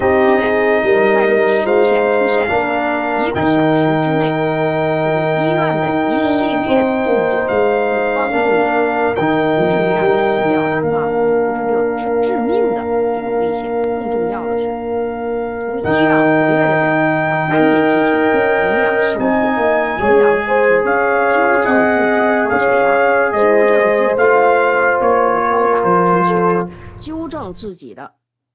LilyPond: <<
  \new Staff \with { instrumentName = "trumpet" } { \time 4/4 \tempo 4 = 72 dis''2 f''2 | g''1~ | g''4 f''2 g''4~ | g''4 f''2.~ |
f''2. g''4~ | g''2. gis''4~ | gis''4 f''4 fis''4 f''4 | dis''4 f''4 cis''4 c''4 | }
  \new Staff \with { instrumentName = "horn" } { \time 4/4 g'8 gis'8 ais'4 c''4 ais'4~ | ais'1 | c''2 ais'2~ | ais'1~ |
ais'1~ | ais'4 dis''2. | cis''8 c''8 cis''4 dis''4 cis''4 | c''2~ c''8 ais'4 a'8 | }
  \new Staff \with { instrumentName = "trombone" } { \time 4/4 dis'2. d'4 | dis'1~ | dis'2 d'4 dis'4~ | dis'4 d'2.~ |
d'2. dis'4~ | dis'4 ais'2 dis'4 | gis'1~ | gis'4 f'2. | }
  \new Staff \with { instrumentName = "tuba" } { \time 4/4 c'4 g4 gis4 ais4 | dis2. dis'8 d'8 | c'8 ais8 gis4 ais4 dis8 f8 | g8 dis8 ais2.~ |
ais2. dis4~ | dis4 dis'4 cis'4 c'8 ais8 | gis4 cis'4 c'4 cis'4 | gis4 a4 ais4 f4 | }
>>